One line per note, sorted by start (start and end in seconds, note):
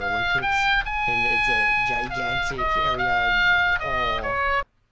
0.00 0.41 F5
0.41 0.84 G5
0.85 2.10 G#5
2.10 2.52 F5
2.57 2.97 D#5
2.97 3.79 F5
3.79 4.21 D#5
4.22 4.63 C#5